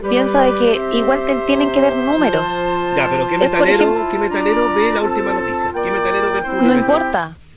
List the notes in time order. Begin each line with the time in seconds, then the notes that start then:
0.00 G3 G4 B4 D5
0.71 C4 C5 E5
1.46 C3
2.15 F3 F4 A5
3.61 F4
3.95 E4
4.28 D4 D5 A#5
4.99 C4 A4 A5
5.72 A#3 D5 G5
6.43 C4 E4 C5
6.80 G4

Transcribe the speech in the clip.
Piensa de que igual te tienen que ver números. Ya, pero ¿qué metalero, ejemplo- ¿qué metalero ve la última noticia? ¿Qué metalero ve el No publimetro? importa.